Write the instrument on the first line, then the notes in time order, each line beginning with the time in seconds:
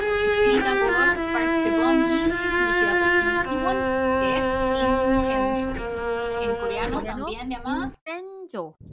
cello
0.00 G#4
0.60 G4
0.88 F4
1.15 E4
2.30 F4
3.45 C4
5.77 A#3